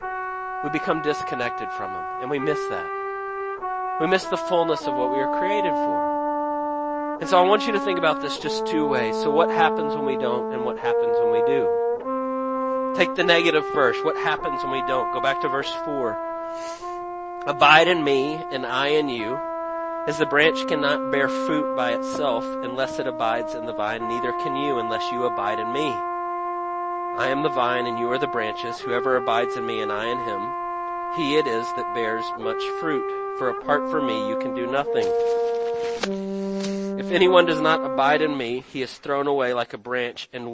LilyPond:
\new Staff \with { instrumentName = "trombone" } { \time 4/4 \tempo 4 = 50 fis'2 g'4 fis'8 e'8 | d'2 cis'4 a4~ | a4 ais4 c'4 g'4 | f'4 e'4 f'2 |
e'4 c'2 dis'4 | f'1 | g'4 f'2 g'4 | c'4 ais4 g4 c'4 | }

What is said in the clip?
we become disconnected from him and we miss that. We miss the fullness of what we were created for. And so I want you to think about this just two ways. So what happens when we don't and what happens when we do? Take the negative first. What happens when we don't? Go back to verse 4. Abide in me and I in you. As the branch cannot bear fruit by itself unless it abides in the vine, neither can you unless you abide in me. I am the vine and you are the branches. Whoever abides in me and I in him, he it is that bears much fruit. For apart from me, you can do nothing. If anyone does not abide in me, he is thrown away like a branch and